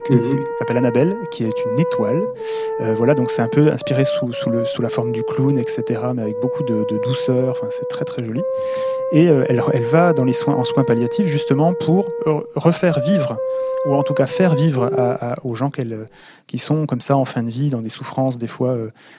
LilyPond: \new Staff \with { instrumentName = "horn" } { \time 4/4 \tempo 4 = 126 ais'2. b'4~ | b'4 a'2. | d''4 cis''4 a'2~ | a'4 b'2.~ |
b'4. c''2 ais'8~ | ais'1~ | ais'2~ ais'8 dis''8 d''4 | c''2 b'4 g'4 | }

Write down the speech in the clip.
qui, s'appelle Annabelle, qui est une étoile. Euh, voilà, donc c'est un peu inspiré sous, sous, le, sous, la forme du clown, etc., mais avec beaucoup de, douceur. Enfin, c'est très très joli. Et euh, elle, elle, va dans les soins en soins palliatifs justement pour refaire vivre ou en tout cas faire vivre aux gens qui sont comme ça en fin de vie, dans des souffrances des fois